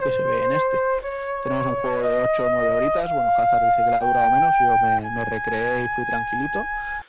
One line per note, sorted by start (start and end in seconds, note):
0.00 1.00 C5
1.01 2.01 C#5
2.01 3.01 D#5
3.03 4.00 F5
4.00 5.00 G5
5.02 7.02 G#5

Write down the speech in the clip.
que se ve en este. Tenemos un juego de 8 o 9 horitas, bueno, Hazard dice que le ha durado menos, yo me, recreé y fui tranquilito.